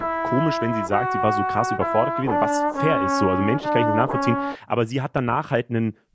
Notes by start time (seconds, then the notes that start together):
0.00 E4
0.91 F#4
1.80 E4
2.30 D4
2.74 C#4
3.62 D4
4.12 C#4